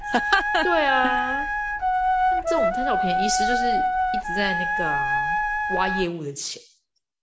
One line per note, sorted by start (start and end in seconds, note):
0.00 1.79 G#5
1.79 2.40 F#5
2.44 2.70 E5
2.70 4.22 F#5
4.23 6.05 G#5